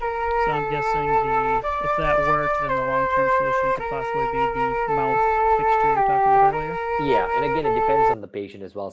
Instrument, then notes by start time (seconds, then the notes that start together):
flute
0.00 A#4
0.52 A4
1.63 D5
2.68 C5
3.78 A#4
4.87 A4
5.96 G4
6.52 A#4
7.63 A4